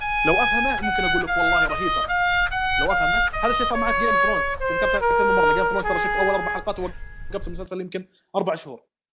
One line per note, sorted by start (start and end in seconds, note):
0.00 0.82 G#5
0.82 1.23 F#5
1.27 1.68 F5
1.68 2.08 D#5
2.08 2.50 F5
2.50 2.88 F#5
2.88 3.30 F5
3.32 3.73 D#5
3.73 4.56 C#5
4.60 5.00 C5
5.00 5.83 A#4
5.83 6.66 G#4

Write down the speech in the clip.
لو أفهمه ممكن أقول لك والله رهيب ترى. لو أفهمه هذا الشيء صار معي في Game of Thrones ذكرت أكثر من مرة. Game of Thrones ترى شفت أول أربع حلقات ووقفت المسلسل يمكن أربع شهور.